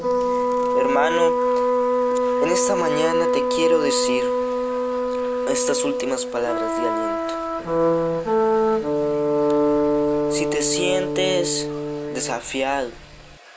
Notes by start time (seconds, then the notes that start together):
0.00 B3
6.45 E4
7.64 E3
8.24 A3
8.81 D3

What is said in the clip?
Hermano, en esta mañana te quiero decir estas últimas palabras de aliento. Si te sientes desafiado,